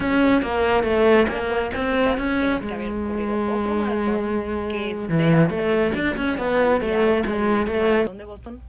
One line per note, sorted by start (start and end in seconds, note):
0.00 0.42 C#4
0.42 0.83 A#3
0.83 1.26 A3
1.28 1.71 A#3
1.74 2.17 C4
2.17 2.61 C#4
2.61 5.08 G#3
5.08 5.50 E3
5.50 5.93 A3
5.94 6.15 D4
6.16 6.38 C#4
6.38 6.80 B3
6.80 7.23 A3
7.25 7.67 G#3
7.67 8.07 A3